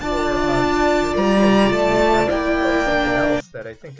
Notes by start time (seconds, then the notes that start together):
0.00 D4 F4 D5 A5
1.16 G3 A#5
1.71 A3 A5
2.30 A#3 E4 G5
2.86 D4